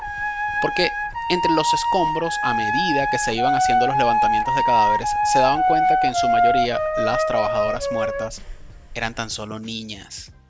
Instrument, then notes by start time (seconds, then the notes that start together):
flute
0.00 G#5
1.13 A#5
2.21 G#5
3.35 F#5
3.88 G#5
4.44 A#5
5.01 G#5
5.55 F#5
6.12 F5
6.69 D#5
7.78 C#5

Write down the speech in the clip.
Porque entre los escombros, a medida que se iban haciendo los levantamientos de cadáveres, se daban cuenta que en su mayoría las trabajadoras muertas eran tan solo niñas,